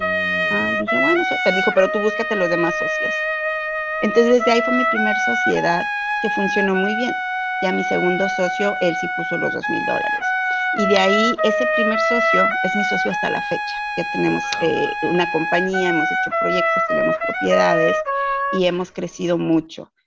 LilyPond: \new Staff \with { instrumentName = "trumpet" } { \time 4/4 \tempo 4 = 103 dis''4. e''8 fis''4 dis''4~ | dis''2.~ dis''8 e''8~ | e''8 fis''4 gis''2 fis''8~ | fis''1~ |
fis''8 gis''4 fis''4 e''4 dis''8~ | dis''8 e''4 fis''4 gis''4.~ | gis''2. fis''4 | e''4 dis''8 e''16 fis''16 dis''4 cis''4 | }